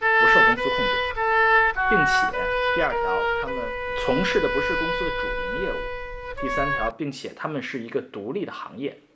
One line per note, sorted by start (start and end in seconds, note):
0.01 0.56 A4
0.56 1.14 B4
1.15 1.73 A4
1.75 2.32 F#4
2.32 2.90 B4
2.90 3.46 A#4
3.46 6.35 B4
6.36 6.91 C#5